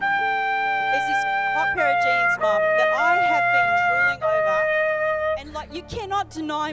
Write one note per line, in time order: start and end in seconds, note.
0.00 1.76 G5
1.76 2.36 F5
2.40 2.97 D#5
2.97 4.17 F5
4.21 5.41 D#5